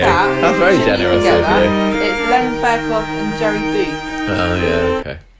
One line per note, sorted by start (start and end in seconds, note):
0.00 0.46 C3
0.00 0.96 D#4
0.00 0.74 G4
0.00 0.95 C5
0.46 0.94 C4
0.75 0.94 A4
0.94 1.19 A#3
0.94 1.44 F4
0.94 4.54 A#4
0.94 1.44 D5
1.19 1.43 G#3
1.44 1.93 G3
1.44 2.16 D#4
1.44 1.92 D#5
1.92 2.41 A#3
1.92 2.38 F5
2.17 2.39 D4
2.38 4.08 D#3
2.38 5.03 D#4
2.38 5.01 G5
4.09 4.56 D#4
4.55 5.03 C4
4.55 5.03 A4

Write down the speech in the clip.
that. That's very generous of that. you. It's Len Fairclough and Jerry Booth. Oh yeah, okay.